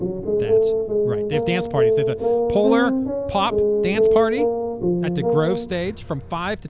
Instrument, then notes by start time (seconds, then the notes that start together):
tuba
0.00 F#3
0.25 G#3
0.46 A3
0.88 G#3
1.31 A#3
1.74 A3
2.20 A#3
2.62 C4
3.05 C#4
3.49 G#3
3.94 A3
4.36 A#3
4.81 F3
5.22 A#3